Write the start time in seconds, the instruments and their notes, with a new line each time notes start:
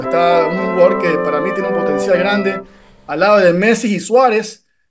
0.00 bassoon C4, trombone E4, horn G4, trumpet E5
0.27 bassoon B3, trombone D4
0.54 bassoon A3, trombone C4, horn A4
0.81 bassoon G3
1.04 bassoon F3, trumpet D5
1.57 bassoon G3, trombone B3, horn G4
2.09 bassoon C3, trombone G3, trumpet E5